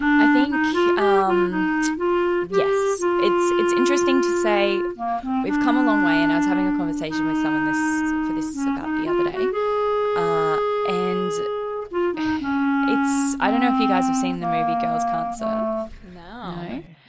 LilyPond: \new Staff \with { instrumentName = "clarinet" } { \time 4/4 \tempo 4 = 121 d'4 dis'8 f'8 g'8 f'8 dis'4 | f'4 g'4 f'2~ | f'2 ais8 c'8 d'4~ | d'2~ d'16 dis'4.~ dis'16~ |
dis'4~ dis'16 cis'8 dis'8 f'8 fis'8 gis'8.~ | gis'1 | f'8 dis'8 cis'2 c'4~ | c'4 ais2 a4 | }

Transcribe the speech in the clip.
I think um, yes, it's it's interesting to say we've come a long way. And I was having a conversation with someone this for this about the other day, uh, and it's I don't know if you guys have seen the movie Girls Can't Surf. No. No?